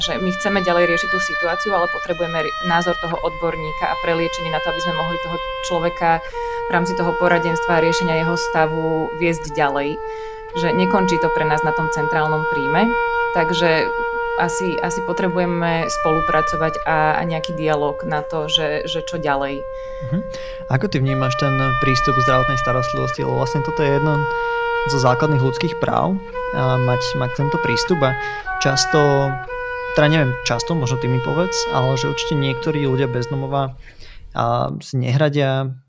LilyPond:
\new Staff \with { instrumentName = "oboe" } { \time 4/4 \tempo 4 = 57 d''2 dis''4 c''4~ | c''2 ais'2~ | ais'4 a'4 ais'2~ | ais'2. d''4 |
c''1 | d''2 ais'2~ | ais'4 b'4 ais'8 gis'8 fis'4 | b'4 ais'2. | }